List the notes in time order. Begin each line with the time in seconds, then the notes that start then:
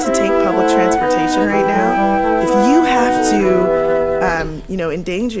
0.00 C4 E4 G4 E5
0.25 B3
0.49 A3 C5 F#5
0.98 B3 D#4 B4
1.49 E3 E4 G4 G5
1.71 F#3 A4
1.95 G3 B4
2.22 A3
2.43 B3 F#5
2.92 B2 D#4
3.15 A4
3.37 E3 B3 G4 E5